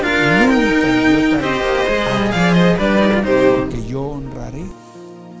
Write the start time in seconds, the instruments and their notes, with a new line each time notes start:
0.00 cello D4 F4, violin A#4 F5
0.48 cello D#4, violin G5
1.39 cello C4 G4, violin C5 D#5
1.61 cello A#3
1.86 cello G#3 G#4
2.09 cello G3
2.31 cello F3, violin D5 F5
2.52 violin C5 D#5
2.77 cello G3 D4, violin B4 D5
2.99 cello D#4
3.13 cello F4
3.22 cello C3 D#4, violin G4 C5